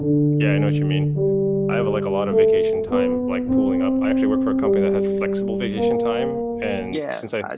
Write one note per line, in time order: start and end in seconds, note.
0.00 1.15 D3
1.15 2.30 G3
2.30 2.87 A3
2.90 3.47 B3
3.48 4.61 C4
4.61 5.76 G3
5.76 6.92 A#3